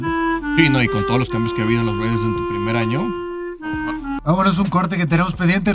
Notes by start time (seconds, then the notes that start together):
0.00 E4
0.40 D4
0.84 G4
1.26 F4
3.58 D#4
4.00 C#4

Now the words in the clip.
¿eh? Sí, no, y con todos los cambios que ha habido en los Raiders en tu primer año. Vámonos un corte que tenemos pendiente.